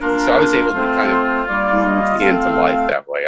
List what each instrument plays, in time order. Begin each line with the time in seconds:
0.00 bassoon A#3, clarinet D4, oboe F4, flute A#4
0.72 bassoon A3, clarinet C4, flute C5
1.48 bassoon G3, clarinet A#3, flute D5
1.85 flute D#5
2.18 bassoon A3, clarinet C4, flute F5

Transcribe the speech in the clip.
so I was able to kind of move into life that way.